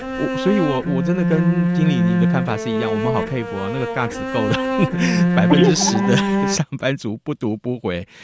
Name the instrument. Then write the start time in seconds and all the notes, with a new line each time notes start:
cello
0.00 C4
0.84 F3
2.47 A3
3.27 A#3
4.13 C4
4.91 F3
5.77 G3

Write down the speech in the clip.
我所以我，我我真的跟经理你的看法是一样，我们好佩服啊，那个 guts 够的，百分之十的 上班族不读不回，